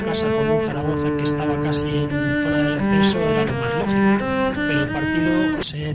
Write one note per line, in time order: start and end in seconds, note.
0.00 0.70 A3
0.72 2.10 D3
2.10 2.79 D4
2.79 3.12 G3
3.12 3.47 A3
3.49 3.84 A#3
3.84 4.19 G3
4.19 4.54 C4
4.54 4.87 D4
4.87 5.57 D#4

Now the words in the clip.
casa con un Zaragoza que estaba casi en zona de descenso era lo más lógico. Pero el partido se